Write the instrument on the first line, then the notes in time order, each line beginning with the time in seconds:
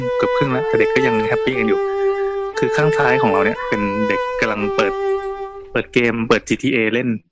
violin
0.00 B4
0.49 A4
1.52 G4
2.53 A4
3.55 B4
4.59 G4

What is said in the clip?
เกือบครึ่งแล้วแต่เด็กก็ยังแฮปปี้กันอยู่คือข้างซ้ายของเราเนี่ย เป็นเด็กกำลังเปิด เปิดเกมเปิด GTA เล่น